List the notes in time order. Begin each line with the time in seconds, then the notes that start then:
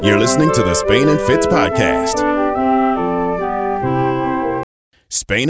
0.00 G3 E4 C5 E5
0.21 C4
0.41 F#3 A4 D5
0.83 G3 G4 B4
1.26 G#3 E4 E5
1.48 D4
1.69 A3 C4 A4
2.12 B3 D4 D5
2.35 G4
2.53 C4 E5
2.94 F3 A4 D5
3.37 G3 B3 G4
3.81 C3 E4 C5
4.24 C4
4.42 A#3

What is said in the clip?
You're listening to the Spain and Fitz podcast. Spain